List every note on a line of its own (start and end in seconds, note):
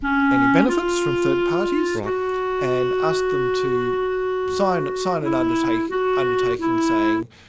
0.02 0.67 C#4
0.67 2.02 F4
2.03 5.22 F#4
5.22 5.88 E4
5.88 6.56 F#4
6.59 7.23 E4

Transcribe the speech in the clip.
any benefits from third parties, Right. and ask them to sign sign an undertaking undertaking saying